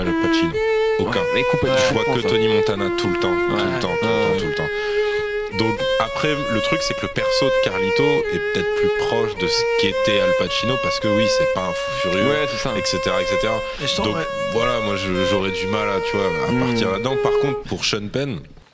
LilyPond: \new Staff \with { instrumentName = "violin" } { \time 4/4 \tempo 4 = 109 e'4 a'4 b'4 c''8 ais'8 | a'4 f'2 ais'4 | gis'2 ais'8 c''8 cis''4~ | cis''4 c''4 ais'4 gis'4~ |
gis'4 ais'4 c''4 cis''4 | c''4 cis''2 c''4~ | c''4 cis''2~ cis''8 c''8 | ais'2. gis'4 | }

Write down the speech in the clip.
Al Pacino. Aucun. Ouais, mais complètement. Je vois que ça. Tony Montana tout le temps, tout le temps, tout le temps, tout le temps. Donc après, le truc, c'est que le perso de Carlito est peut-être plus proche de ce qu'était Al Pacino, parce que oui, c'est pas un fou furieux, Ouais, c'est ça. etc., etc. Et sens, Donc ouais. voilà, moi j'aurais du mal à, tu vois, à Mm. partir là-dedans. Par contre, pour Sean Penn,